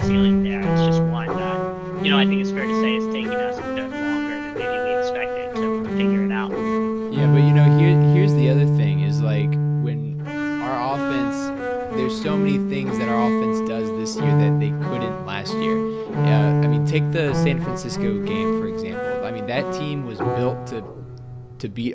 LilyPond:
\new Staff \with { instrumentName = "double bass" } { \time 4/4 \tempo 4 = 92 g4 e4 fis4 g4 | a4 b8 c'8 d'4 b4~ | b8 a8 g4 a4 d4~ | d2.~ d8. d'16~ |
d'8. cis'4 b8 a8 g4 a16~ | a4.~ a16 d4 fis4 a16~ | a8. d4.~ d16 e8 fis8 g8 | a4 b4 fis4 b,4 | }